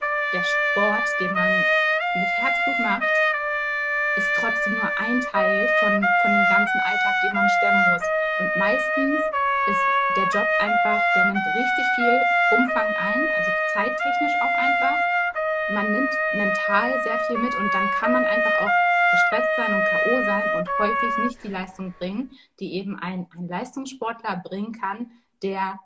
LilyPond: \new Staff \with { instrumentName = "trumpet" } { \time 4/4 \tempo 4 = 90 d''2 dis''4 f''4~ | f''8 dis''8 d''2. | dis''4 f''4 fis''4 f''4 | dis''2 cis''4. dis''8 |
f''4 fis''4 f''4 dis''4~ | dis''4 f''2 dis''4~ | dis''2 cis''4 dis''4 | f''4 dis''2 cis''4 | }